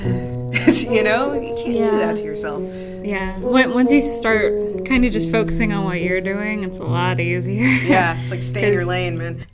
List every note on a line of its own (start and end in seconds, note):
0.03 0.86 B2
0.86 1.29 B3
1.31 1.72 A#3
1.72 2.54 G#3
2.54 3.40 F#3
3.42 3.83 B3
3.83 4.26 A#3
4.31 4.71 G#3
4.71 5.11 F#3
5.11 5.96 E3
6.00 6.86 F#3
6.86 9.42 B2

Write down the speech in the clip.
you know, you can't do that to yourself. Yeah. Once you start kind of just focusing on what you're doing, it's a lot easier. Yeah, it's like stay in your lane, man.